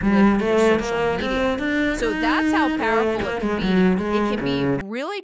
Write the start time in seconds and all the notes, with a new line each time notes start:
0.02 G3
0.40 A3
0.79 A#3
1.21 C4
1.58 D4
2.00 D#4
2.79 A3
3.21 A#3
3.41 G#3
3.62 F#3
3.97 G#3
4.40 C#3